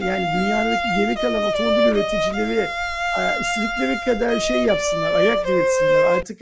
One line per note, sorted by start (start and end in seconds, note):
0.00 1.15 F5
1.15 1.54 D#5
1.54 1.93 D5
1.94 2.33 D#5
2.33 4.28 F5
4.28 4.67 D#5
4.68 5.44 D5
5.44 6.22 C5